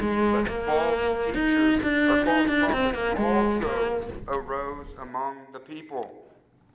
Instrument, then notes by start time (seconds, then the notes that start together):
cello
0.00 G#3
0.48 A#3
1.34 D#4
1.82 D4
2.26 D#4
2.48 D4
2.72 C4
2.94 A#3
3.16 G#3
3.62 A#3